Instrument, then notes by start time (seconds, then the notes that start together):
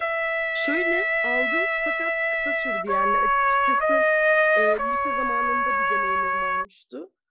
trumpet
0.00 E5
2.87 C#5
3.80 D#5
4.78 C#5